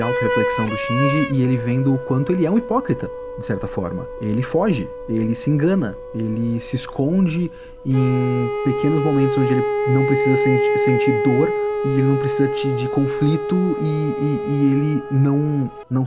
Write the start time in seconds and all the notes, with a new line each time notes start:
0.00 B4
0.68 C#5
1.31 B4
7.92 G#4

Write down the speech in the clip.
autorreflexão do Shinji e ele vendo o quanto ele é um hipócrita, de certa forma. Ele foge, ele se engana, ele se esconde em pequenos momentos onde ele não precisa senti sentir dor e ele não precisa de, de conflito e, e, e, ele não, não